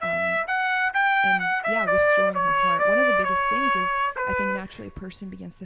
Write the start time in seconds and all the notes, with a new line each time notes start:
0.00 E5
0.47 F#5
0.93 G5
1.39 F#5
1.63 E5
1.86 D5
2.34 C#5
2.78 D5
3.23 C#5
4.16 B4